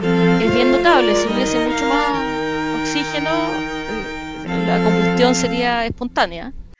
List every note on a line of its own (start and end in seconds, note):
0.00 0.42 F3
0.00 0.42 C4
0.00 0.42 A4
0.00 0.84 F5
0.42 0.84 A3
0.42 1.27 F4
0.42 0.86 C5
0.84 1.06 A#3
0.84 4.44 A#4
0.84 1.27 D5
1.07 1.26 G#3
1.26 1.47 G3
1.26 1.90 D#4
1.26 1.69 D#5
1.48 1.69 D#3
1.69 2.12 A#3
1.69 2.12 F5
1.90 2.11 D4
2.12 4.44 D#3
2.12 4.44 D#4
2.12 4.46 G5
4.44 5.71 F3
4.44 5.71 C4
4.44 5.71 A4
4.44 5.74 F5